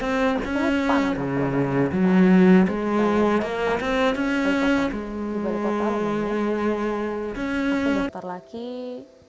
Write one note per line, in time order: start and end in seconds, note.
0.00 0.38 C4
0.44 1.16 C#4
1.16 1.91 C#3
1.91 2.66 F#3
2.67 3.42 G#3
3.42 3.79 A#3
3.80 4.15 C4
4.15 4.90 C#4
4.91 7.35 G#3
7.35 8.09 C#4